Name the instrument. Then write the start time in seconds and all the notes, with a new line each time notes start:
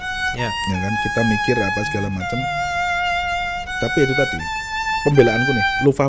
violin
0.00 F#5
0.37 A#5
0.73 G#5
2.20 F5
3.66 F#5
4.38 A5
5.14 G5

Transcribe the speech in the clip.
Ya. ya kan? Kita mikir apa segala macam. Tapi itu tadi, pembelaanku nih, lupa